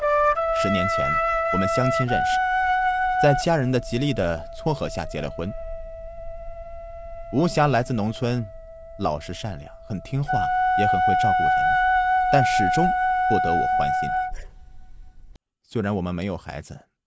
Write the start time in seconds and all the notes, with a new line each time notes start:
0.00 D5
0.35 E5
2.07 F#5
3.41 E5
10.25 F#5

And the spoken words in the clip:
十年前我们相亲认识，在家人的极力的撮合下结了婚。吴霞来自农村，老实善良，很听话，也很会照顾人，但始终不得我欢心。虽然我们没有孩子，